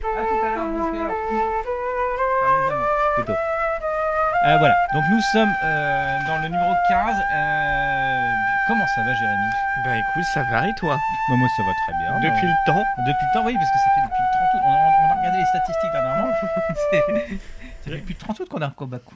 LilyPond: \new Staff \with { instrumentName = "flute" } { \time 4/4 \tempo 4 = 111 a'4 e'4 a'4 b'4 | c''4 d''4 e''4 dis''4 | f''4 g''2. | f''4 g''2.~ |
g''1 | a''2 g''2 | fis''4 g''4 fis''4 g''4 | fis''4 e''2 d''4 | }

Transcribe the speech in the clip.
À tout à l'heure, mon cœur. Enfin, mes amours, plutôt. Euh, voilà, donc nous sommes euh, dans le numéro 15. Euh, comment ça va, Jérémy? Bah écoute, ça va et toi? Bah, Moi, ça va très bien. Depuis le temps. Depuis le temps, oui, parce que ça fait depuis le 30 août. On a, on a regardé les statistiques dernièrement. C'est- ça fait depuis le 30 août qu'on a, bah,